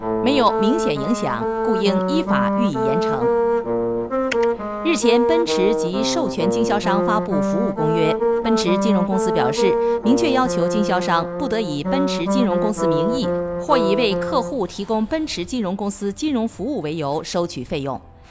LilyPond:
\new Staff \with { instrumentName = "bassoon" } { \time 4/4 \tempo 4 = 132 a,4 a4 gis4 a4 | fis4 g4 a4 ais4 | ais,4 c'8 ais8 gis4 ais4 | dis4 c4 ais,4 f4 |
g4 a4 ais8 a8 g4 | a4 ais4 ais,4 f4~ | f2 fis4 g8 f8 | e4 f4 e4 f4 | }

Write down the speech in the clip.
没有明显影响，故应依法予以严惩。日前，奔驰及授权经销商发布服务公约。奔驰金融公司表示，明确要求经销商不得以奔驰金融公司名义或以为客户提供奔驰金融公司金融服务为由收取费用。